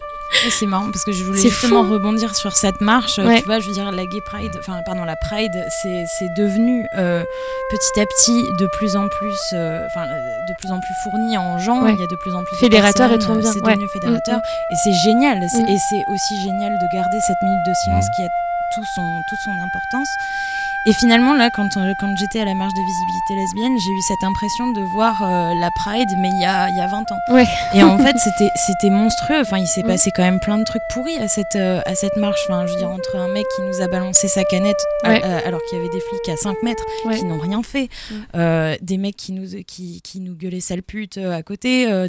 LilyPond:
\new Staff \with { instrumentName = "flute" } { \time 4/4 \tempo 4 = 51 d''1 | e''2 c''4 d''4 | e''4 fis''4 d''2 | e''8 f''8 g''4 f''2 |
g''2. a''4 | ais''4 a''4 g''4 f''4~ | f''4 e''2 d''4 | c''4 d''4 ais'4 a'4 | }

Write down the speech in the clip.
C'est marrant parce que je voulais justement fou. rebondir sur cette marche. Ouais. Tu vois, je veux dire, la Gay Pride, enfin, pardon, la Pride, c'est c'est devenu euh, petit à petit de plus en plus, euh, enfin, euh, de plus en plus fourni en gens. Ouais. Il y a de plus en plus Fédérateur de et tout bien, C'est ouais. devenu fédérateur. Mm, Et c'est génial. Mm. Et c'est aussi génial de garder cette minute de silence qui a tout son, toute son importance. Et finalement, là, quand, on- quand j'étais à la marche des visibilités lesbiennes, j'ai eu cette impression de voir euh, la Pride, mais il y a, y a 20 ans. Ouais. Et en fait, c'était monstrueux. Enfin, il s'est Mm. passé quand même plein de trucs pourris à cette, euh, à cette marche. Enfin, je veux dire, entre un mec qui nous a balancé sa canette à- Ouais. à- alors qu'il y avait des flics à 5 mètres Ouais. qui n'ont rien fait, Mm. euh, des mecs qui nous, qui, qui nous gueulaient sale pute euh, à côté, euh,